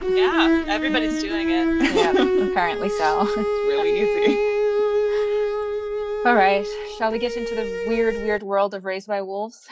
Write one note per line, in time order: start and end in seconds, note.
0.01 0.31 F#4
0.31 0.63 E4
0.63 1.28 D#4
1.28 1.93 E4
1.94 2.56 F#4
2.56 7.08 G#4
7.10 8.38 A#4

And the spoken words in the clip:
Yeah, everybody's doing it. Yeah, apparently so. It's really easy. All right, shall we get into the weird, weird world of Raised by Wolves?